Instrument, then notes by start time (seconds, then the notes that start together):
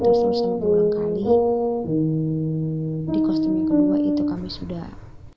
tuba
0.00 A#3
0.60 G#3
1.25 A#3
1.84 D#3
3.07 D#4
3.69 D4